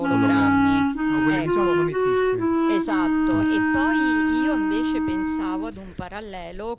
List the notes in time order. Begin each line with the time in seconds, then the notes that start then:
0.00 C#4
0.94 D#4
1.44 F4
1.90 F#4
2.37 E4
2.84 D#4